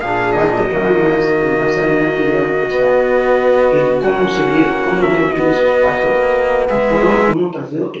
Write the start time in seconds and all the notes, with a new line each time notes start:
0.00 A#2 D4 G#4 F5
0.32 D#5
0.69 D#3 A#3 F#4
2.69 B3
4.02 A#3 C#4 F#5
5.02 E5
5.33 B3 D#5
6.02 A#3
6.67 G#3 G#4 E5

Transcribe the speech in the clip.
Falta nada más, más adelante ya va a empezar el cómo, se dio, cómo dio Bill esos pasos y fueron uno tras de otro.